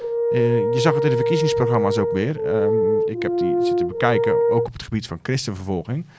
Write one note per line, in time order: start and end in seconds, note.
0.00 2.34 A#4
2.35 3.13 A4
3.13 3.90 F4
3.90 4.66 A#4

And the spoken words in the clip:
Eh, je zag het in de verkiezingsprogramma's ook weer. Ehm, ik heb die zitten bekijken, ook op het gebied van christenvervolging.